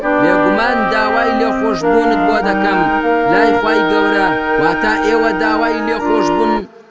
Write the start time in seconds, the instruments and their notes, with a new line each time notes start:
0.00 bassoon B3, clarinet D4, oboe G4, flute D5
0.58 clarinet C4, bassoon C4, flute D#5
1.79 bassoon A#3, clarinet D4, oboe A#4, flute F5
2.10 bassoon G#3
2.41 bassoon G3, clarinet D#4, flute G5
2.70 bassoon G#3
3.02 bassoon A#3, flute F5
3.29 clarinet D4
3.61 bassoon D#3, clarinet D#4, flute G5
5.41 bassoon D#4
5.70 flute G#5
5.99 bassoon D4, clarinet F4, flute A#5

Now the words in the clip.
بێگومان داوای لێخۆشببوونت بۆ دەکەم. لای خی گەورە واتە ئێوە داوای لێخۆشببوون